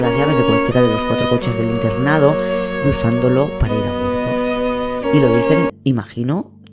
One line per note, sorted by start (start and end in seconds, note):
0.00 0.69 A#3
0.00 0.69 C#4
0.00 5.70 F#4
0.00 0.71 C#5
0.71 1.41 B3
0.71 1.40 D#5
1.40 3.65 F#3
1.40 3.64 A#3
1.40 3.65 C#5
3.64 5.02 B3
3.64 5.02 D#5
5.02 5.70 A#3
5.02 5.70 C#4
5.02 5.70 C#5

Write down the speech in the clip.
las llaves de cualquiera de los cuatro coches del internado y usándolo para ir a Burgos. Y lo dicen, imagino,